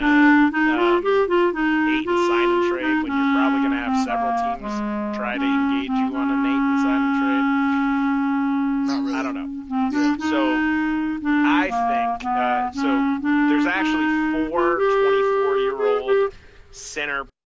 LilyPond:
\new Staff \with { instrumentName = "clarinet" } { \time 4/4 \tempo 4 = 118 d'4 dis'8 f'8 g'8 f'8 dis'4 | f'4. dis'8 cis'4. c'8 | ais4 gis4. cis'4 c'8 | cis'1~ |
cis'2. c'8 d'8 | dis'2 d'4 ais4 | b4 cis'4 d'4 dis'4~ | dis'8 f'8 g'2 gis'8 g'8 | }